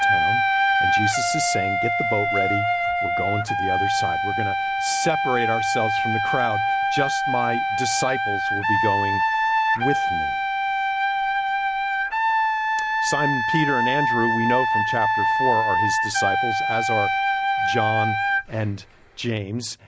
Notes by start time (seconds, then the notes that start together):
0.00 G5
1.13 F5
3.47 G5
8.62 A5
9.79 G5
12.10 A5
16.14 G5